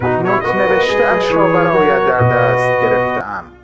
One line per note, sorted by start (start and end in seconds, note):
0.00 0.42 B2
0.00 0.25 D#4
0.00 0.45 F#4
0.00 0.19 B4
0.24 0.43 E4
0.24 0.40 C#5
0.40 0.65 B3
0.40 0.87 F#4
0.40 1.26 D#5
0.47 1.72 B4
0.66 0.87 A#3
0.87 1.09 G#3
0.87 1.73 G#4
1.09 1.29 F#3
1.29 1.71 E3
1.29 2.16 C#5
1.71 2.14 F#3
1.71 3.21 F#4
1.71 2.16 A#4
2.16 2.80 B2
2.16 3.21 B4
2.16 3.21 D#5
2.80 3.21 B3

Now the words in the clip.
نوت نوشته اش را برایت در دست گرفتم